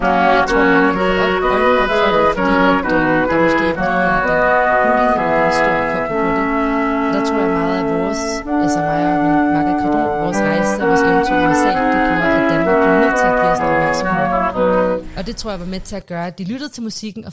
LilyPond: <<
  \new Staff \with { instrumentName = "flute" } { \time 4/4 \tempo 4 = 128 fis'4 cis''2 dis''4 | e''8 dis''8 cis''4 b'2 | cis''4 dis''2 e''4~ | e''1~ |
e''2 fis''2~ | fis''2 b'4 fis''4~ | fis''2 e''2 | dis''4 cis''2 b'4 | }
  \new Staff \with { instrumentName = "oboe" } { \time 4/4 cis'4 fis'4 ais'4 b'4~ | b'4 ais'4 fis'4 gis'4 | fis'2. gis'4~ | gis'4 a'2.~ |
a'1~ | a'2 g'4 fis'4 | b'8 a'8 gis'2 fis'4~ | fis'4 gis'4 fis'8 e'8 dis'4 | }
  \new Staff \with { instrumentName = "clarinet" } { \time 4/4 ais4 cis'4 fis'2 | gis'4 cis'4 dis'4 e'4 | ais4 b2.~ | b4 cis'2.~ |
cis'2 d'2~ | d'2. cis'4 | d'4 dis'4 e'4 cis'4 | b2 ais4 fis4 | }
  \new Staff \with { instrumentName = "bassoon" } { \time 4/4 fis4 ais4 fis4 b4 | gis8 e8 fis4 b,4 e4 | fis4 b4 b,4 e4~ | e4 a2.~ |
a2 d'2~ | d'4 d4 g4 ais4 | b4 c'4 cis'4 ais4 | b4 e4 fis4 b,4 | }
>>